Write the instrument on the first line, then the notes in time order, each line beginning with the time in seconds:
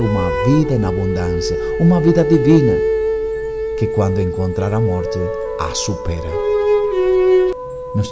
viola
0.00 B4
0.62 A4
6.29 G#4
6.91 F#4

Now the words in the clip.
uma vida em abundância, uma vida divina, que quando encontrar a morte, a supera. Meus